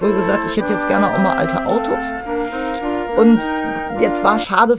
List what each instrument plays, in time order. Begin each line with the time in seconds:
0.00 bassoon A3, clarinet E4, oboe A4, flute C5
0.56 bassoon B3, clarinet D4, oboe G4, flute D5
1.12 clarinet C4, bassoon C4, flute E5
1.65 bassoon A3, oboe A4, flute F5
2.23 bassoon A#3, clarinet D4, oboe A#4
2.49 bassoon C4, clarinet D#4
2.80 bassoon D4, clarinet F4
3.06 bassoon A#3, clarinet D4
3.35 bassoon D#4, clarinet D#4, flute G5
3.89 bassoon D4, clarinet F4, flute F5